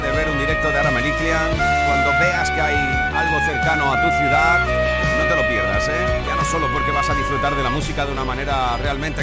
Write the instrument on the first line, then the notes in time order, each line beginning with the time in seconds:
trumpet
0.00 D#5
1.58 F5
2.33 F#5
3.12 G#5
3.52 F#5
3.91 F5
4.66 D#5
6.26 C#5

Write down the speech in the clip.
de ver un directo de Ara Malikian, cuando veas que hay algo cercano a tu ciudad, No te lo pierdas, ¿eh? Ya no solo porque vas a disfrutar de la música de una manera realmente